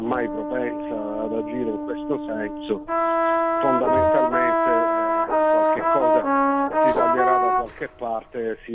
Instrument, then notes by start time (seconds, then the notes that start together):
trombone
0.00 D4
2.87 E4
3.85 D#4
4.31 E4
5.30 D#4
5.79 E4
6.00 D#4
6.23 C#4
6.71 D#4
6.98 E4
7.17 F#4